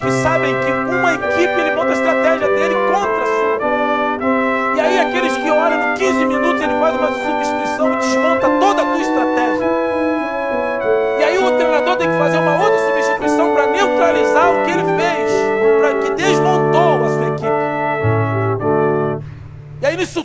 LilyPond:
<<
  \new Staff \with { instrumentName = "trumpet" } { \time 4/4 \tempo 4 = 100 e''4. f''8 g''4 e''4 | d''4 c''4 d''4 e''4 | g''4. f''8 e''8 d''8 g''4~ | g''4 e''4 a''2 |
gis''2 fis''2 | gis''4 a''4 fis''2 | e''8 fis''16 g''16 e''2 d''4~ | d''4 e''2 d''4 | }
  \new Staff \with { instrumentName = "horn" } { \time 4/4 c''2 d''4 c''4 | b'4 a'4 g'2~ | g'1~ | g'4. c''4 d''16 c''16 b'4~ |
b'4 cis''2 b'4~ | b'4 cis''4 a'4 b'4~ | b'8 g'8 a'4. g'8 fis'4~ | fis'4 a'4. g'8 fis'4 | }
  \new Staff \with { instrumentName = "trombone" } { \time 4/4 g'1~ | g'8 f'8 e'4 d'4 c'4 | d'8 c'8 d'4 c'4 d'8 c'8 | d'4 c'4 f'4 fis'4 |
e'2. dis'4 | e'2 d'2~ | d'2 cis'4 a4~ | a4 d'4 cis'4 a4 | }
  \new Staff \with { instrumentName = "tuba" } { \time 4/4 c4 c'4 b4 c'4 | g4 a4 b4 c'4 | b2 c'4 b4~ | b4 c'4 d'4 dis'4 |
e'8 dis'8 cis'8 b8 a4 b4 | e4 a4 d'8 cis'8 b8 a8 | g8 e8 a8 g8 a4 d4~ | d4 a4 a,4 d4 | }
>>